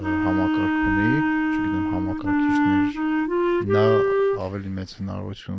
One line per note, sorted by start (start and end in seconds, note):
0.00 2.20 D#4
2.22 2.92 D4
2.92 3.27 D#4
3.27 3.63 F4
3.66 4.39 G4